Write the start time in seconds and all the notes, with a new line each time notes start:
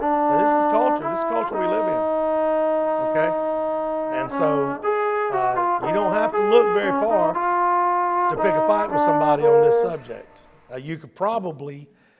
0.00 D4
1.01 E4
1.52 D#4
4.29 C#4
4.83 G#4
5.32 F#4
5.55 F4
5.85 D#4
6.32 G#4
6.82 C#4
7.09 D#4
7.34 F4
8.38 D#4
8.89 D4
9.39 A#3